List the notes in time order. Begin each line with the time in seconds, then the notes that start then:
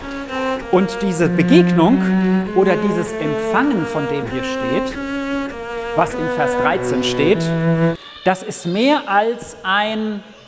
0.01 C#4
0.29 C4
0.60 A#3
1.24 F3
1.85 F#3
2.45 G#3
3.06 A3
3.64 A#3
4.30 C4
4.94 C#4
5.50 A#3
6.11 B3
6.72 B2
7.34 E3